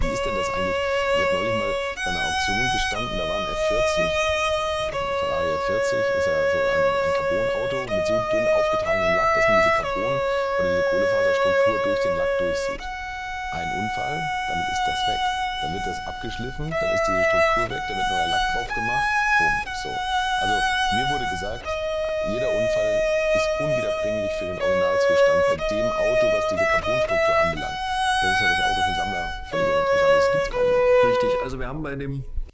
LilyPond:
\new Staff \with { instrumentName = "violin" } { \time 4/4 \tempo 4 = 61 cis''2 fis''4 dis''4~ | dis''4 cis''2. | dis''4 e''4 cis''2~ | cis''4 fis''2.~ |
fis''4 e''4 fis''4 gis''4 | fis''2 dis''2~ | dis''4 cis''4 dis''4 e''16 dis''16 e''8 | fis''2 cis''4 b'4 | }